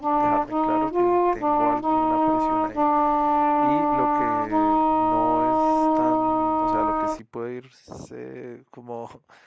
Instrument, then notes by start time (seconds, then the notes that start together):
saxophone
0.00 D4
0.48 D#4
0.90 F4
1.37 D4
1.80 D#4
2.72 D4
4.47 D#4